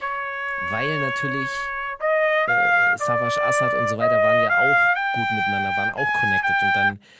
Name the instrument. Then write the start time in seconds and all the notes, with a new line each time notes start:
trumpet
0.00 C#5
2.00 D#5
2.47 F5
2.99 D5
3.99 D#5
4.49 F5
4.95 G5
5.96 G#5
6.43 G5